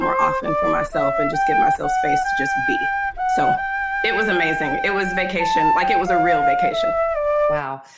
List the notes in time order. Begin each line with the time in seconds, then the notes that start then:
0.00 C5
0.44 D5
0.92 E5
1.32 G5
1.81 F#5
2.23 G5
3.16 F#5
3.56 G5
5.38 A5
5.81 G5
6.05 F5
6.71 E5
7.15 D5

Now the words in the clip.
more often for myself and just give myself space to just be. So it was amazing. It was vacation, like it was a real vacation. Wow.